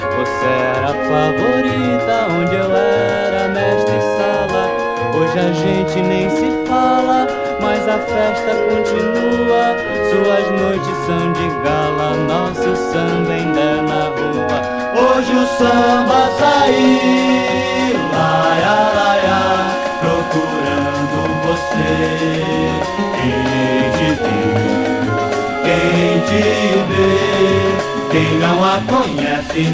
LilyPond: <<
  \new Staff \with { instrumentName = "trumpet" } { \time 4/4 \tempo 4 = 67 cis''4 dis''4 f''4 fis''4 | gis''2 fis''2 | f''2 dis''2 | cis''2 fis''2 |
gis''2 ais''2 | gis''1~ | gis''4 ais''4 gis''4 fis''4 | f''4 dis''4 cis''2 | }
  \new Staff \with { instrumentName = "horn" } { \time 4/4 gis'2 cis''2 | c''4 cis''8 b'8 ais'4. c''8 | cis''2. c''4 | gis'2 fis'8 gis'8 ais'4 |
dis''4 cis''2.~ | cis''1~ | cis''2~ cis''16 c''8. ais'4 | gis'8 cis''4 c''8 gis'2 | }
  \new Staff \with { instrumentName = "trombone" } { \time 4/4 f'4 gis'2 ais'4 | dis'4 f'4 dis'2 | gis'4 ais'2 gis'8 fis'8 | f'4. dis'8 cis'4 fis'4~ |
fis'4 f'4 fis'2 | f'1~ | f'4 fis'8 f'8 dis'4 cis'8 dis'8 | f'16 fis'16 gis'4 fis'8 e'2 | }
  \new Staff \with { instrumentName = "tuba" } { \time 4/4 cis'4 c'4 cis'4 ais4 | gis4 ais4 dis4 dis'4 | cis'8 b8 ais8 gis8 fis4 gis4 | cis4 cis'8 b8 ais4 dis'8 cis'8 |
b4 cis'8 b8 ais8 gis8 fis4 | cis'1~ | cis'4 fis4 gis4 ais8 c'8 | cis'4 gis4 cis2 | }
>>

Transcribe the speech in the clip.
Você era a favorita, onde eu era mestre sala. Hoje a gente nem se fala, mas a festa continua. Suas noites são de gala, nosso samba ainda é na rua. Hoje o samba saiu, laia, laia, procurando você. Quem te viu, quem te vê, quem não a conhece